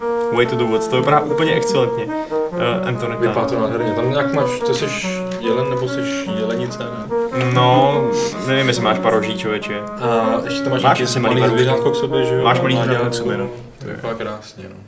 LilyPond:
\new Staff \with { instrumentName = "bassoon" } { \time 4/4 \tempo 4 = 144 ais4 a2 ais4~ | ais4 dis'8 dis8 f8 fis8 gis4 | cis4 dis'4 cis'8 b8 ais8 gis8 | fis4 b4 cis'4 fis4 |
gis4 ais8 c'8 cis'8 b8 ais4 | gis4 fis2 gis4 | ais8 c'8 cis'4 gis4 a4 | ais4 dis4 f4 ais,4 | }